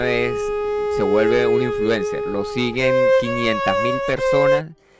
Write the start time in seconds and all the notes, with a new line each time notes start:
0.00 G#4
2.80 C5
3.24 C#5
4.17 C5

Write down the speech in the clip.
vez se vuelve un influencer. Lo siguen 500 mil personas